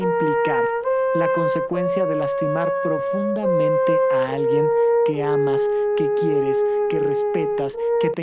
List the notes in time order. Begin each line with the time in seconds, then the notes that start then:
0.00 A#4
0.83 C5
1.71 C#5
3.42 C5
4.28 A#4
5.14 G#4
7.73 A#4